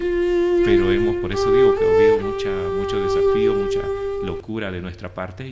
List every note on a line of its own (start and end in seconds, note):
0.00 1.31 F4
1.32 1.76 G4
1.76 2.20 A4
2.21 4.40 G4